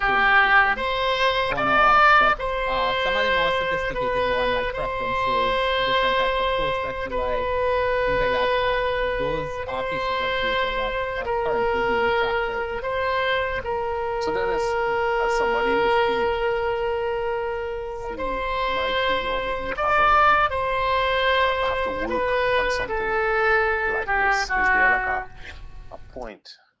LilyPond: \new Staff \with { instrumentName = "oboe" } { \time 4/4 \tempo 4 = 76 g'4 c''4 d''4 c''4~ | c''4 b'4 c''2~ | c''4 b'2.~ | b'16 c''2 ais'4.~ ais'16~ |
ais'16 c''4 ais'2~ ais'8.~ | ais'2. c''4~ | c''4 d''4 c''2 | b'4 a'4. g'8 fis'4 | }